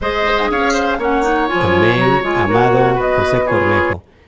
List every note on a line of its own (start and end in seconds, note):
0.01 0.50 G#3
0.01 0.99 G#4
0.01 0.50 C5
0.01 0.51 D#5
0.50 0.98 C#4
0.50 0.72 C#5
0.50 1.01 F5
0.72 0.97 C5
0.98 1.48 A#3
0.98 1.23 C#4
0.98 2.94 C#5
0.98 1.48 F#5
1.23 1.48 D#4
1.48 1.96 F3
1.48 1.98 F4
1.48 1.98 G#5
1.96 2.20 F#3
1.96 2.23 F#4
1.96 2.24 A#5
2.22 2.47 G#3
2.22 2.48 F4
2.22 2.49 G#5
2.47 2.96 A#3
2.47 3.47 F#4
2.47 3.01 F#5
2.94 3.93 B3
2.94 3.44 B4
3.01 3.47 D#5
3.45 3.93 F4
3.45 3.93 G#4
3.45 3.93 C#5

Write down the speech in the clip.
guardando el Shabbat. Amén, amado José Cornejo.